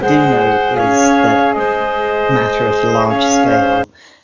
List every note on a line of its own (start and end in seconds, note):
0.00 0.77 G#3
0.00 3.84 G#4
0.00 0.77 C5
0.00 0.75 F#5
0.75 1.56 C#4
0.75 1.54 C#5
0.75 1.52 F5
1.52 3.07 G#3
1.52 3.08 C5
1.52 3.06 D#5
3.07 3.84 C#4
3.07 3.46 C#5
3.07 3.84 F5
3.46 3.84 C5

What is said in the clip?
do know is that matter at a large scale